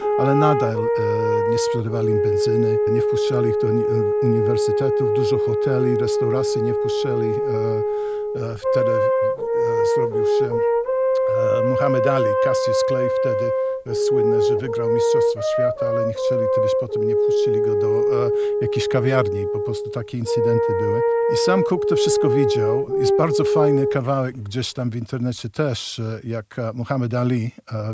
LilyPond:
\new Staff \with { instrumentName = "horn" } { \time 4/4 \tempo 4 = 80 gis'4 ais'4. gis'4.~ | gis'1~ | gis'2.~ gis'8 c''8~ | c''8 ais'4 gis'8 ais'8 c''4.~ |
c''2~ c''8 gis'4 ais'8~ | ais'8 dis''8 cis''8 c''4 gis'4.~ | gis'2. ais'4~ | ais'4 gis'4. g'8 gis'4 | }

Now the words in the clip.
ale nadal e, nie sprzedawali im benzyny, nie wpuszczali ich do e, uniwersytetów, dużo hoteli, restauracji nie wpuszczali. E, e, wtedy e, zrobił się e, Muhammad Ali, Cassius Clay wtedy słynne, że wygrał Mistrzostwa Świata, ale nie chcieli, ty wiesz, potem nie puścili go do e, jakiejś kawiarni. Po prostu takie incydenty były. I sam Cook to wszystko widział. Jest bardzo fajny kawałek gdzieś tam w internecie też, e, jak e, Muhammad Ali e,